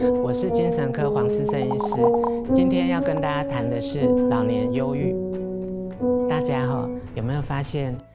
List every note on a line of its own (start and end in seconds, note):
0.00 0.49 B3
0.49 0.98 A#3
0.98 1.96 G#3
1.96 2.46 A#3
2.48 2.97 C4
2.97 3.97 C#4
4.00 4.99 B3
4.99 5.99 F#3
6.00 7.00 B3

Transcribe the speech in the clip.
我是精神科黄思胜医师，今天要跟大家谈的是老年忧郁。大家哈有没有发现